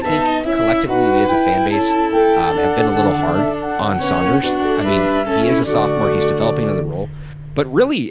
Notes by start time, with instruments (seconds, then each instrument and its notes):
0.00 tuba B3, viola D#4, violin E5, flute A5
0.24 violin D#5
0.42 tuba C#4, viola E4, flute E5, violin E5
0.86 tuba D#4, viola F#4, violin B4, flute F#5
1.27 viola E4, tuba E4, flute G5
1.69 tuba C#4, violin A4, flute A5
2.11 tuba A3, flute G5
2.49 viola D4
2.55 tuba D4, flute F#5
2.93 tuba D3
3.34 tuba D4, flute E5
3.60 flute F#5
3.78 tuba C#4
3.98 tuba B3, viola C#4, violin C#5
4.18 tuba A#3
4.42 tuba B3, viola D4, violin F#4
4.62 tuba A3
4.81 tuba G3, violin B4, flute E5
5.24 tuba A3, viola C#4, violin A4
5.48 violin E4
5.64 tuba D3, viola A3, violin F#4, flute D5